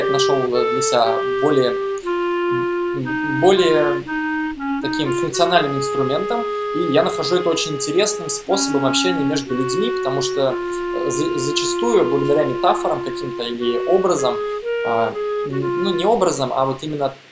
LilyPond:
\new Staff \with { instrumentName = "clarinet" } { \time 4/4 \tempo 4 = 119 g'4 a'4 g'2 | f'2 dis'4 f'4 | dis'4 cis'8 dis'8 f'8 fis'8 gis'4~ | gis'1~ |
gis'8. cis'2 fis'4~ fis'16~ | fis'8. f'2.~ f'16~ | f'2. fis'4 | gis'4 ais'4 gis'8. fis'16 f'4 | }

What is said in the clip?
это нашел для себя более, более таким функциональным инструментом, и я нахожу это очень интересным способом общения между людьми, потому что э, зачастую благодаря метафорам каким-то или образом, а, ну не образом, а вот именно